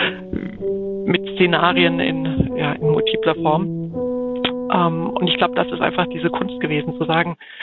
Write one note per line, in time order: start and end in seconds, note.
0.00 0.56 F#3
0.60 1.69 G3
1.69 2.49 C4
2.49 2.77 B3
2.80 3.34 A3
3.34 3.90 E3
3.93 7.29 B3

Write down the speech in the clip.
äh, mit Szenarien in, ja, in multipler Form. Ähm, und ich glaube, das ist einfach diese Kunst gewesen, zu sagen,